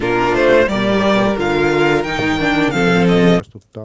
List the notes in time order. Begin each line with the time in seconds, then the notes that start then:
0.00 A#3 D4 F4 A#4
0.32 A3 C5
0.67 G3 G4 A#4 D5
1.37 D3 F4 F5
2.03 D#3 D#4 G5
2.39 D4
2.70 F3 C4 A4 F5
3.08 D#5